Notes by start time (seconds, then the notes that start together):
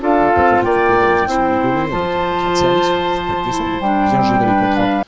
0.00 D4 F4 A4 F5
0.34 C4
0.61 A#3 D5 G5
1.26 C4 E4 C5
1.91 F3 F4 A5
3.49 E4
3.80 G3 D4 G5
4.10 C4
4.40 D4 B4
4.75 F5